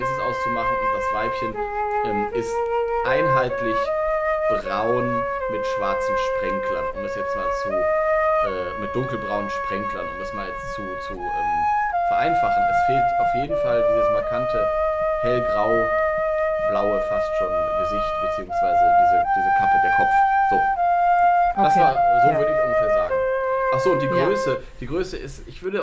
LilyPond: \new Staff \with { instrumentName = "flute" } { \time 4/4 \tempo 4 = 78 c''2 gis'4 ais'4 | c''8 cis''8 dis''4 cis''4 c''4~ | c''4 cis''4 dis''4 cis''4~ | cis''2~ cis''8 gis''4 f''8~ |
f''4. d''4 dis''4.~ | dis''1 | f''4 g''2 f''4 | g''8 f''8 dis''4 c''2 | }